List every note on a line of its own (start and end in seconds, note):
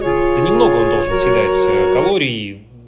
0.00 1.10 C#3
0.00 1.09 F4
0.00 1.05 G#4
0.00 2.11 C#5
1.08 2.13 F#3
1.08 2.13 F#4
1.08 2.13 A#4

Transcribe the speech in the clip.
Да немного он должен съедать э, калорий,